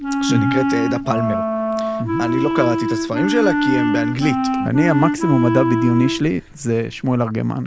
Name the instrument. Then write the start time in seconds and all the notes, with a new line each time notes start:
clarinet
0.00 C#4
1.03 A3
2.04 E4
3.12 D4
4.17 C4
4.71 D4
5.17 E4